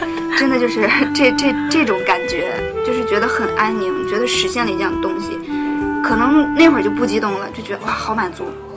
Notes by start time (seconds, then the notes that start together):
0.00 E4
0.90 D4
1.83 B4
2.73 A4
3.62 F#4
4.56 E4
5.45 D4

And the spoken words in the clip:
真的就是 这这这种感觉，就是觉得很安宁，觉得实现了一样东西。可能那会儿就不激动了，就觉得哇，好满足，